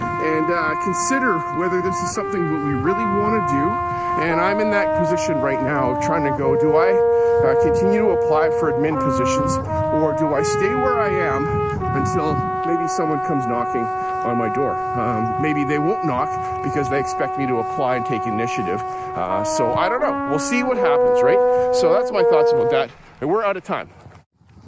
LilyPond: \new Staff \with { instrumentName = "trombone" } { \time 4/4 \tempo 4 = 84 f'2. g'4 | f'2 dis'2 | d'4 ais2.~ | ais8 c'4 dis'4 gis'4.~ |
gis'8 fis'2.~ fis'8~ | fis'1~ | fis'2. dis'4 | cis'4 b2 ais4 | }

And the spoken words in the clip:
and uh, consider whether this is something that we really want to do. And I'm in that position right now of trying to go, do I uh, continue to apply for admin positions or do I stay where I am until maybe someone comes knocking on my door? Um, maybe they won't knock because they expect me to apply and take initiative. Uh, so I don't know. We'll see what happens, right? So that's my thoughts about that. And we're out of time.